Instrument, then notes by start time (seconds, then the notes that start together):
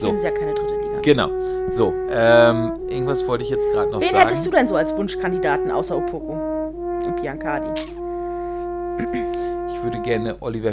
horn
0.00 G#4
1.13 F#4
2.22 E4
2.77 F#4
3.36 G#4
3.92 F#4
4.19 E4
4.50 D#4
5.05 F#4
5.86 F4
6.18 D#4
6.72 F4
7.30 D#4
7.86 F4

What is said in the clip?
So. spielen sie ja keine dritte Liga. Genau. So, ähm, irgendwas wollte ich jetzt gerade noch Wen sagen. hättest du denn so als Wunschkandidaten außer Opoko und Biancardi? Ich würde gerne Oliver